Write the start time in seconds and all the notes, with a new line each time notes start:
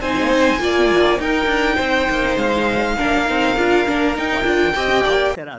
0.00 C4 D#4 C5 G#5
0.59 A#3 F4 D5
1.19 D#4 A#4 G5
1.45 D4
1.75 C4 C5
2.09 A#3
2.36 G#3 F5
2.97 A#3 D4 A#4
3.25 C4 D#4
3.57 D4 F4
3.86 A#3 D4
4.14 D#4 G5
4.43 D4 F4
4.75 C4 G4 D#5
5.03 A#3 D5